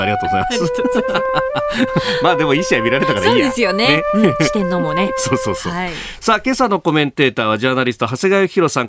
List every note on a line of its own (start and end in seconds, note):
0.00 0.51 F#5
0.52 1.01 B4
1.01 1.49 C5
1.49 1.75 D5
1.77 2.03 C5
2.03 2.54 B4
2.55 3.58 C5
3.60 4.60 D5
4.60 5.62 C5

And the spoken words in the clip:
ありがとうございます。まあでもいい試合見られたからいいや。そうですよね。うん、 四天王もね。そうそうそう。はいさあ、今朝のコメンテーターはジャーナリスト、長谷川幸宏さん。